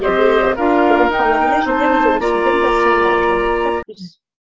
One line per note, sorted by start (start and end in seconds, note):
0.00 0.57 C4
0.00 0.56 G4
0.00 0.55 C5
0.00 0.55 D#5
0.55 1.09 D4
0.55 1.11 F4
0.55 1.64 A#4
0.55 1.11 F5
1.09 1.63 D#4
1.09 2.20 D#4
1.09 1.66 G5
1.64 2.19 C4
1.64 2.20 C5
1.64 2.20 A5
2.19 3.82 A#3
2.19 3.83 F4
2.19 3.83 D5
2.19 3.83 A#5